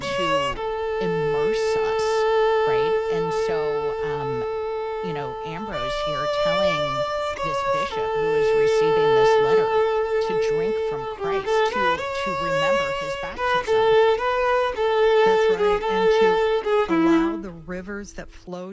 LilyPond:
\new Staff \with { instrumentName = "violin" } { \time 4/4 \tempo 4 = 110 cis''4 a'2.~ | a'1~ | a'2~ a'8 d''4.~ | d''4. cis''4 a'4.~ |
a'1~ | a'8 g'8 a'8 b'8 cis''2~ | cis''8 b'8 a'4 b'4 a'4~ | a'8 gis'8 a'4. gis'8 e'4 | }